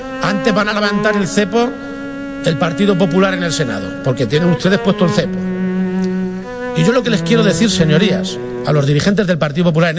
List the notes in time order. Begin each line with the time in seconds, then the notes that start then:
0.00 C4
0.62 G#3
1.24 C#4
4.32 B3
4.60 A#3
4.89 G#3
5.22 F#3
6.43 B3
7.05 E3
7.66 F#3
8.27 B2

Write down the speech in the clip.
antes van a levantar el cepo el Partido Popular en el Senado, porque tienen ustedes puesto el cepo. Y yo lo que les quiero decir, señorías, a los dirigentes del Partido Popular en